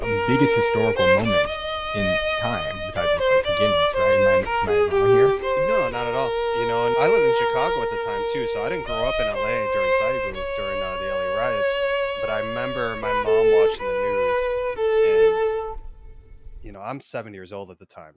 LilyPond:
\new Staff \with { instrumentName = "violin" } { \time 4/4 \tempo 4 = 122 ais'2 c''8 d''8 dis''4~ | dis''2 d''8 c''8 d''4 | c''4 ais'8 gis'8 g'4 c''4 | ais'1~ |
ais'2 dis''4 c''4~ | c''4 cis''2.~ | cis''2~ cis''8 b'8 a'4 | b'2 a'2 | }